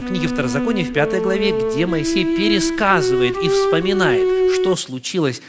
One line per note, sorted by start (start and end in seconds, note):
0.00 0.94 B3
0.94 1.87 A3
1.87 2.82 E4
2.88 3.33 F#4
3.33 3.80 G4
3.80 4.74 F#4